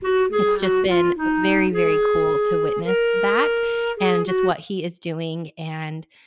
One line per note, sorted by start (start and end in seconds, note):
0.02 0.30 F#4
0.30 0.58 G#4
0.59 0.87 F#4
0.87 1.15 F4
1.15 1.71 D#4
1.71 2.84 G#4
2.84 3.97 A#4
3.97 4.25 G#4
4.25 4.51 F#4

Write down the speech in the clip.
it's wow. just been very, very cool to witness that and just what he is doing and